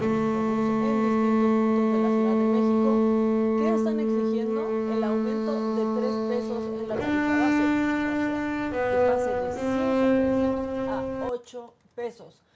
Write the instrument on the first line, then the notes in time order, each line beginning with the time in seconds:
double bass
0.00 A3
6.99 D4
8.72 B3
9.55 C4